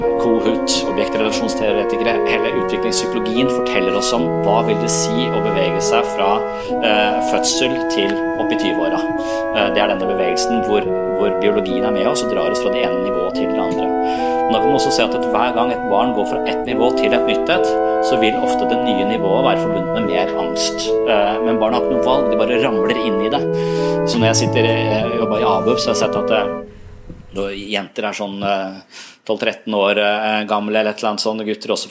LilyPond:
<<
  \new Staff \with { instrumentName = "flute" } { \time 4/4 \tempo 4 = 72 ais'2 cis''2 | dis''4 e''2. | fis''4 gis''2. | fis''4 e''4 dis''2 |
e''8 fis''8 g''4 fis''2 | e''4 fis''2 e''4~ | e''4 cis''4 d''4 cis''4 | b'4 a'4 d''2 | }
  \new Staff \with { instrumentName = "horn" } { \time 4/4 f'2 ais'2 | b'1~ | b'2. cis''4~ | cis''4 ais'4 b'2 |
a'4 b'2~ b'8 a'8 | g'4 c''4 b'2~ | b'4 a'4 b'4 a'4 | gis'4 e'4 a'4 b'4 | }
  \new Staff \with { instrumentName = "horn" } { \time 4/4 cis'2 f'4 fis'4~ | fis'4 gis'2. | dis'4 e'2. | fis'1 |
e'2. dis'4 | e'2 dis'4 e'4~ | e'1~ | e'8 d'8 cis'4 a4 b4 | }
  \new Staff \with { instrumentName = "tuba" } { \time 4/4 ais8 c'8 cis'8 c'8 ais8 gis8 fis4 | b4 e2 gis4 | b4 e'4 dis'4 cis'8 b8 | ais4 fis4 b2 |
c'4 b8 a8 b2 | c'8 b8 a4 b4 e4 | gis4 a4 gis4 a4 | e4 a,4 fis4 gis4 | }
>>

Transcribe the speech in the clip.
Kohut, objektrelasjonsteoretikere, hele utviklingspsykologien forteller oss om hva vil det si å bevege seg fra eh, fødsel til opp i 20-åra. Eh, det er denne bevegelsen hvor, hvor biologien er med oss og drar oss fra det ene nivået til det andre. Men da kan man også se at, at Hver gang et barn går fra ett nivå til et nytt et, så vil ofte det nye nivået være forbundet med mer angst. Eh, men barn har ikke noe valg, de bare ramler inn i det. Så når jeg sitter eh, jobba i ABUB, så har jeg sett at eh, jenter er sånn eh, 12-13 år eh, gamle eller et eller annet sånt, gutter også